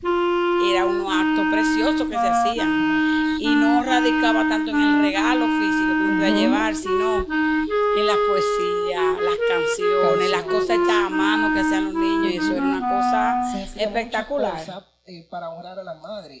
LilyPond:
\new Staff \with { instrumentName = "clarinet" } { \time 4/4 \tempo 4 = 141 f'2~ f'8 dis'4.~ | dis'4 ais4 dis'2 | d'4 dis'2 d'4 | dis'1 |
fis'4 dis'4 gis'2~ | gis'4 fis'8 gis'8 ais'4 gis'4~ | gis'8 fis'8 f'4 dis'2 | e'4 dis'8 cis'8 b2 | }